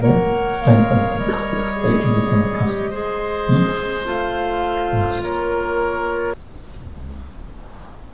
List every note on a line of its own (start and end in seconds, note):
0.00 0.58 A#3
0.00 1.73 A#4
0.00 2.90 C#5
0.00 0.61 F#5
0.61 1.17 G#3
0.61 1.18 F5
1.17 2.90 G3
1.17 4.06 D#5
1.76 2.62 G#4
2.64 2.93 G4
2.90 4.05 G#3
2.90 4.04 G#4
2.90 5.21 C5
4.04 5.20 A3
4.04 6.34 F4
4.04 5.23 F5
5.22 6.34 A#3
5.22 6.34 A#4
5.22 6.34 C#5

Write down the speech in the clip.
their strength on deen. But it can become a process. Mm-hmm. Nafs.